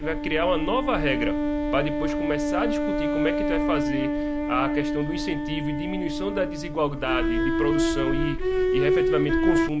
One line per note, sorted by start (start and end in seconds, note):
0.00 7.05 D4
7.05 8.38 E4
8.39 9.27 F#4
9.27 9.69 E4